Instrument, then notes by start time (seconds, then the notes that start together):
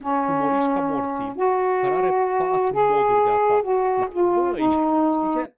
saxophone
0.00 C#4
1.36 F#4
2.72 G#4
3.62 F#4
4.11 F4
4.55 D#4